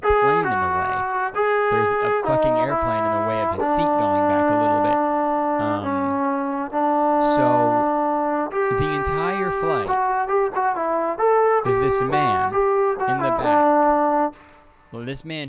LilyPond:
\new Staff \with { instrumentName = "trombone" } { \time 4/4 \tempo 4 = 134 gis'4 fis'2 gis'4~ | gis'4 dis'4 e'2 | d'1~ | d'4 cis'2 d'4~ |
d'2. g'4~ | g'2 fis'4 g'8 fis'8 | e'4 a'4 g'4 fis'4 | g'4 fis'8 e'8 d'2 | }